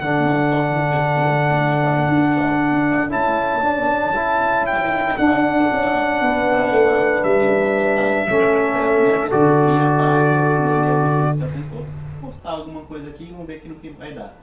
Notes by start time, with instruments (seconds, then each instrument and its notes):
0.00 tuba D3, trombone D4, horn A4, trumpet F#5
2.08 tuba D4
3.08 tuba C#4, trombone E4, trumpet A5
3.61 trombone D4
4.14 trombone E4
4.66 trumpet G5
5.17 trombone D4, tuba D4, trumpet F#5
5.72 tuba C#4
6.20 tuba B3, horn B4
6.70 tuba A3
7.23 tuba G3, trumpet E5
8.28 tuba A3, trombone C#4, horn A4
9.30 tuba D3, trombone F#4, trumpet D5